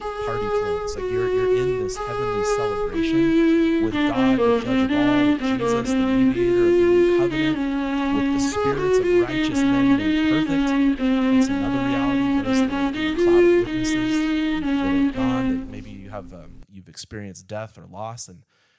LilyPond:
\new Staff \with { instrumentName = "viola" } { \time 4/4 \tempo 4 = 123 gis'2 fis'2 | gis'2 e'2 | d'8 c'8 ais8 c'8 d'4 c'8 ais8 | c'4 f'2 dis'8 cis'8~ |
cis'4. gis'8 fis'8 f'8 dis'8 cis'8~ | cis'8 dis'4 cis'4 c'4 cis'8~ | cis'4. c'8 cis'8 dis'8 f'4 | dis'2 cis'4 c'4 | }